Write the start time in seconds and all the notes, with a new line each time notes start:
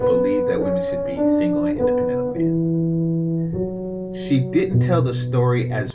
0.00 B3
0.60 C#4
1.17 D4
1.78 B3
2.35 E3
3.53 F#3
4.72 B2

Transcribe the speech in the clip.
believed that women should be single and independent of men. She didn't tell the story as